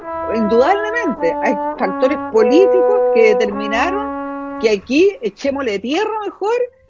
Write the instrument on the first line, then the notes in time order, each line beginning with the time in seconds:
trombone
0.00 E4
1.17 D4
1.76 C#4
2.33 B3
3.52 C#4